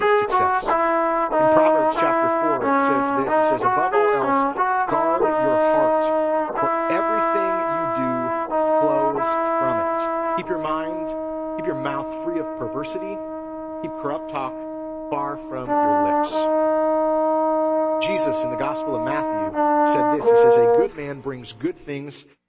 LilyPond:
\new Staff \with { instrumentName = "trombone" } { \time 4/4 \tempo 4 = 92 gis'8 fis'8 e'4 dis'4 e'4 | cis'4 dis'8 fis'8 gis'8 cis'8 fis'8 e'8 | dis'2 e'2~ | e'4 dis'4 e'2 |
dis'1~ | dis'1 | d'4 dis'2.~ | dis'2 d'4 ais4 | }